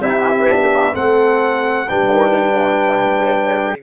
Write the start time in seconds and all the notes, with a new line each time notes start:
0.00 C4 E4 G4 E5
0.48 B3 D4
0.93 A3 C4 A4 F#5
1.88 G3 D4 B4 G5